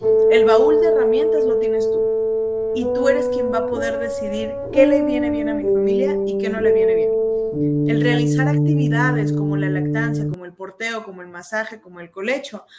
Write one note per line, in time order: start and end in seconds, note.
0.01 2.80 A3
2.80 3.74 B3
3.74 4.67 C#4
4.73 5.62 D4
5.62 6.55 G3
6.59 7.53 A3
7.53 10.34 D3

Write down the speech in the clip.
El baúl de herramientas lo tienes tú. Y tú eres quien va a poder decidir qué le viene bien a mi familia y qué no le viene bien. El realizar actividades como la lactancia, como el porteo, como el masaje, como el colecho.